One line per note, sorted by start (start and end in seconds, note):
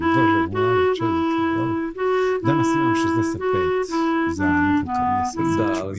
0.00 0.48 E4
0.51 0.96 F#4
0.96 1.93 E4
1.94 2.40 F#4
2.40 3.37 E4
3.37 3.85 F#4
3.88 4.35 E4
4.35 4.83 D4
4.83 5.32 B3
5.33 5.81 E4